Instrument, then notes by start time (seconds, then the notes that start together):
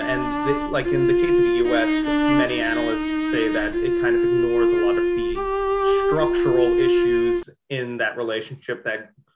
viola
0.00 D4
0.84 F4
1.64 D#4
2.04 D4
2.48 D#4
3.72 F4
5.35 G4
6.18 F4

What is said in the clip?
And the, like in the case of the US, many analysts say that it kind of ignores a lot of the structural issues in that relationship that